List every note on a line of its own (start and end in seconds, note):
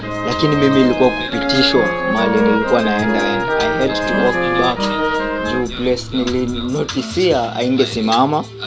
0.00 1.27 G#3
0.00 1.30 D#4
0.00 1.31 C5
0.00 0.88 D#5
0.88 1.32 G#5
1.27 1.70 C#4
1.27 1.95 C#4
1.27 2.15 G#4
1.27 1.70 F5
1.70 2.16 F3
1.70 2.57 C#5
1.96 2.16 C4
2.15 2.59 G3
2.15 2.59 A#3
2.15 2.80 A#4
2.60 3.05 G#3
2.60 2.83 C4
2.60 3.01 C5
2.82 3.03 D#4
2.82 3.46 G#4
3.01 3.46 C#3
3.01 3.46 F4
3.01 3.87 A#4
3.46 3.89 D#3
3.46 4.30 D#4
3.46 3.86 G4
3.86 4.10 G#3
3.86 4.72 G#4
3.86 4.31 C5
4.10 4.31 G3
4.30 4.74 F3
4.30 4.73 F4
4.30 4.75 D5
4.75 4.96 G3
4.75 5.64 D#4
4.75 5.39 A#4
4.75 5.18 D#5
4.96 5.17 D#3
5.18 5.61 G#3
5.18 5.61 C5
5.43 5.65 G#4